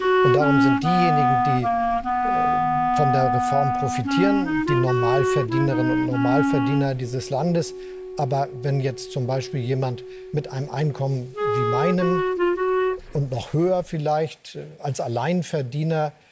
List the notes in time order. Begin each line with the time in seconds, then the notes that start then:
0.00 F#4
0.39 C#4
0.82 B3
1.61 A#3
2.03 B3
4.04 C#4
4.44 D#4
4.65 F4
4.85 F#4
5.48 E4
5.68 D#4
6.08 C#4
6.88 F#4
11.34 G#4
11.97 F#4
12.36 F4
12.55 F#4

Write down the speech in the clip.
Und darum sind diejenigen, die äh, von der Reform profitieren, die Normalverdienerinnen und Normalverdiener dieses Landes, aber wenn jetzt zum Beispiel jemand mit einem Einkommen wie meinem und noch höher vielleicht äh, als Alleinverdiener